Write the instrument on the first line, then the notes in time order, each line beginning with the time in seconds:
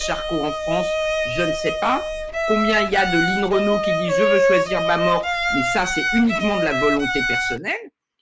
violin
0.00 D#5
2.33 E5
2.92 F#5
3.51 D#5
4.08 C#5
4.66 D#5
5.23 F5
5.81 F#5
6.29 E5
6.39 D#5
6.70 E5
6.99 F#5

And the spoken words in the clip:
Charcot en France? Je ne sais pas combien il y a de Lynn Renault qui dit je veux choisir ma mort, mais ça c'est uniquement de la volonté personnelle.